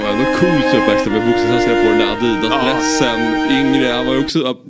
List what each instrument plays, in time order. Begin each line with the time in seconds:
0.00 cello C4, viola D#4, violin C5 G#5
1.06 cello D4, viola F4, violin A#4 F5
2.12 viola D#4, cello D#4
2.18 violin G5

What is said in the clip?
var, var coolt uppväxt med boxningshandskarna på den där Adidas-dressen. Yngre, han var ju också